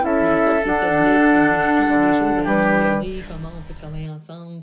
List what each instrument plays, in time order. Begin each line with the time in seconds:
0.00 bassoon C#4, clarinet E4, oboe A4, flute E5
0.62 clarinet D4, bassoon D4, flute F#5
1.87 bassoon D3
2.43 bassoon G3, oboe G4, flute B4